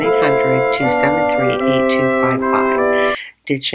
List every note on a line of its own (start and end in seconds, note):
0.00 0.80 A3
0.00 0.81 E4
0.00 0.78 C5
0.00 1.58 F5
0.78 1.60 B3
0.78 1.39 D4
0.78 1.57 D5
1.39 2.38 G4
1.57 2.75 C4
1.57 2.35 C5
1.57 2.38 E5
2.35 3.15 E4
2.35 3.14 G4
2.35 2.77 C5
2.75 3.14 B3
2.75 3.15 D5